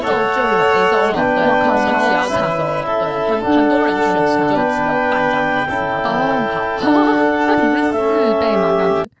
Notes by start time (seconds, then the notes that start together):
0.00 A3 A4 C#5 F#5
1.12 B3 D4 B4 G5
1.70 F#5
2.28 C#4 E4 E5
2.85 A4
3.40 D4 F#5
4.54 B3 B4 G5
5.67 C#4 E4 A4
6.81 D4 F#5
7.92 A3 C#4 E5
8.51 G4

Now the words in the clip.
你说 solo 就有 A 四 solo，对，我靠，我们只要弹 solo，欸、对，很很多人选的就。只有半张 A 四，然后弹的很好的。哦。那你是四倍吗？这样子？